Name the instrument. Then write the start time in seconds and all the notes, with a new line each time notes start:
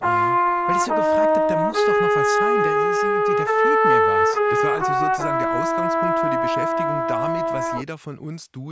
trombone
0.02 F4
0.89 D#4
1.74 G#4
3.47 A4
4.35 G#4
4.80 F#4
5.20 E4